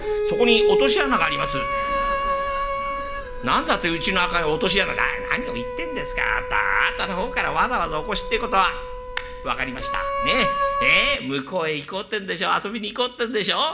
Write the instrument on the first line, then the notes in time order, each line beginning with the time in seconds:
viola
0.00 G#4
1.06 C#5
3.23 B4
9.80 C#5